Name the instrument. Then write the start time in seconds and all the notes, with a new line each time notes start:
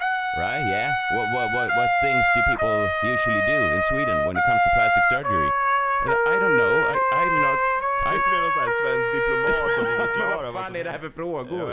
trumpet
0.00 F#5
1.68 F5
2.58 D#5
4.34 F5
5.23 C#5
6.07 A#4
6.94 C5
7.81 C#5
8.66 A#4